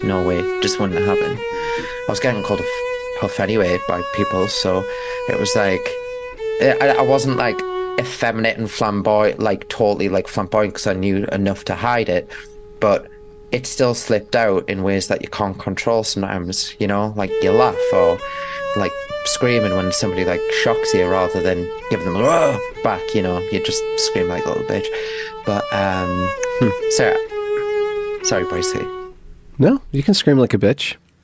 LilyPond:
\new Staff \with { instrumentName = "violin" } { \time 4/4 \tempo 4 = 66 fis'4 gis'8 ais'8 b'2 | cis''4 b'2 a'4 | fis'4 gis'2.~ | gis'1~ |
gis'2. a'8 b'8 | cis''4 d''4 a'2 | b'4 a'2. | d''8 cis''8 b'8 a'8 gis'4 fis'4 | }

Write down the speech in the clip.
No way. Just wouldn't happen. I was getting called a puff anyway by people. So it was like, I, I wasn't like effeminate and flamboyant, like totally like flamboyant because I knew enough to hide it. But it still slipped out in ways that you can't control sometimes, you know, like you laugh or like screaming when somebody like shocks you rather than giving them a back, you know, you just scream like a little bitch. But um Sarah sorry, Brycey. No, you can scream like a bitch